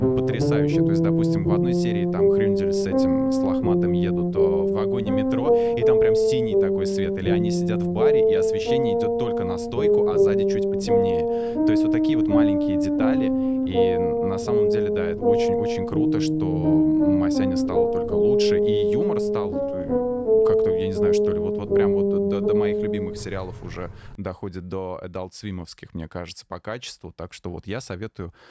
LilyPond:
\new Staff \with { instrumentName = "tuba" } { \time 4/4 \tempo 4 = 83 c8 d8 e4 f4 g4 | c'4 f4 g4 c'8 ais8 | a4 g4 f4 a4 | ais4. gis8 g4 ais4 |
dis'4 d'4 c'4 ais4 | gis4 ais4 dis4 dis'8 d'8 | c'8 ais8 gis2 cis'8 b8 | a4 gis4 g4 gis4 | }